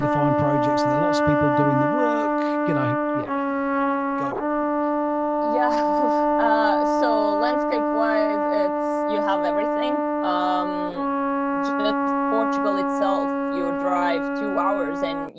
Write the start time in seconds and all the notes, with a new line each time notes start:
0.00 D4
3.26 C#4
4.38 D4
10.93 C#4